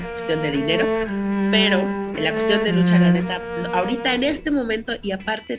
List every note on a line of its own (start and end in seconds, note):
0.00 0.54 A#3
0.55 1.07 A3
1.07 2.14 G3
2.17 2.67 A3
2.67 3.20 F3
3.21 4.29 A#3